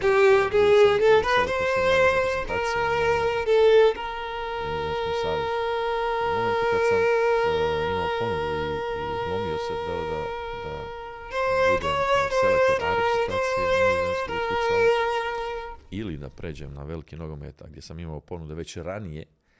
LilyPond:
\new Staff \with { instrumentName = "violin" } { \time 4/4 \tempo 4 = 122 g'4 gis'4 a'8 b'8 c''4~ | c''4 ais'2 a'4 | ais'1~ | ais'1~ |
ais'1~ | ais'2. c''4 | cis''4 c''4 ais'4 c''4~ | c''4 ais'2. | }